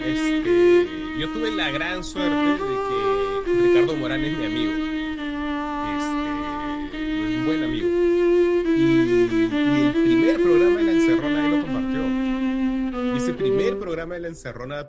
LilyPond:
\new Staff \with { instrumentName = "viola" } { \time 4/4 \tempo 4 = 139 dis'4 f'4 dis'2~ | dis'4 d'4 g'2 | f'4 dis'2. | d'1 |
dis'2 f'2 | e'4 f'8 e'8 d'4 e'4 | f'4 e'4 d'4 c'4~ | c'2 b4 g4 | }